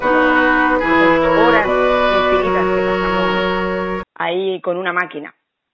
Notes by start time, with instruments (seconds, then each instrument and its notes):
0.00 bassoon B3, clarinet D#4, oboe F#4, flute B4
0.79 bassoon E3, clarinet E4, oboe G#4
1.21 oboe A#4, flute C#5
1.59 bassoon B2, clarinet F#4, oboe B4
1.66 flute D5
2.42 bassoon F#3, oboe A#4, flute C#5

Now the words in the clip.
Pero este, esas horas infinitas que pasamos ahí con una máquina.